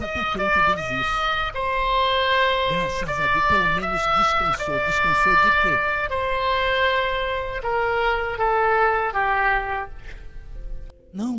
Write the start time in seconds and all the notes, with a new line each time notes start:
0.00 D#5
0.38 D5
0.76 D#5
1.54 C5
3.07 D5
3.81 E5
4.58 D5
6.09 C5
7.63 A#4
8.38 A4
9.13 G4